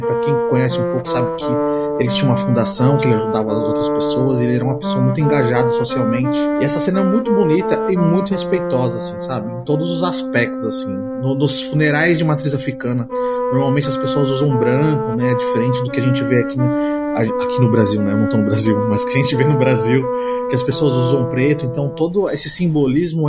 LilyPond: \new Staff \with { instrumentName = "bassoon" } { \time 4/4 \tempo 4 = 87 ais4 f8 e8 d4 g4 | a4 d2 g8 a8 | ais8 c'8 d'4 c'8 ais8 a8 g8 | f2 c'2~ |
c'2. b4 | c'4 a4 b4 cis'4 | d'4 b4 cis'4 b4 | a4 b4 e2 | }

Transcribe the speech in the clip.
Para quem conhece um pouco sabe que ele tinha uma fundação, que ele ajudava as outras pessoas, ele era uma pessoa muito engajada socialmente. E essa cena é muito bonita e muito respeitosa, assim, sabe? Em todos os aspectos, assim. No, nos funerais de matriz africana, normalmente as pessoas usam branco, né? Diferente do que a gente vê aqui, aqui no Brasil, né? Eu não tô no Brasil, mas que a gente vê no Brasil, que as pessoas usam preto, então todo esse simbolismo